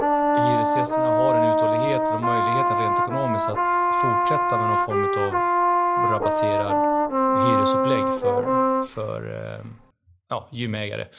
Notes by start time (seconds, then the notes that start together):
0.00 D4
0.88 D#4
2.22 F4
3.09 E4
3.55 F4
4.89 G4
5.31 F4
6.22 D#4
6.66 D4
7.09 C4
8.20 B3
8.43 C4